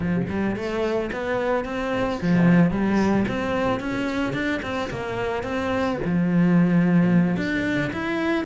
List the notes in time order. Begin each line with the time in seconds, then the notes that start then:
0.00 F3
0.29 G3
0.56 A3
1.12 B3
1.64 C4
2.21 F3
2.70 G3
3.28 C4
3.80 C#4
4.33 D4
4.62 C4
4.90 A#3
5.43 C4
6.04 F3
7.36 D4
7.92 E4